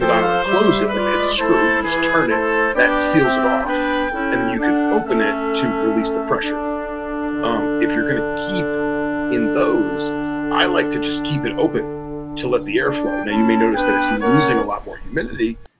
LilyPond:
<<
  \new Staff \with { instrumentName = "flute" } { \time 4/4 \tempo 4 = 131 g''8 f''8 e''4 d''4 c''4 | b'4 c''4 d''4 e''4 | g''2 fis''4 e''4~ | e''2 fis''2~ |
fis''1~ | fis''1~ | fis''1~ | fis''8 g''8 a''4 g''4 fis''4 | }
  \new Staff \with { instrumentName = "oboe" } { \time 4/4 c''2 b'4 a'4 | gis'4 a'4 g'2 | b'4 a'2.~ | a'1~ |
a'1~ | a'1~ | a'1~ | a'2 b'4 cis''4 | }
  \new Staff \with { instrumentName = "clarinet" } { \time 4/4 a'4 g'4 f'4 e'4~ | e'2 d'4 c'4 | d'4 e'4 d'4 cis'4~ | cis'2 d'2~ |
d'1~ | d'1~ | d'1~ | d'4 e'4 d'4 cis'4 | }
  \new Staff \with { instrumentName = "bassoon" } { \time 4/4 f4 g4. gis8 a4 | e4 a4 b4 c'4 | b4 cis'4 d'4 a4~ | a2 d'2 |
d1~ | d1~ | d1 | d'4 cis'4 b4 ais4 | }
>>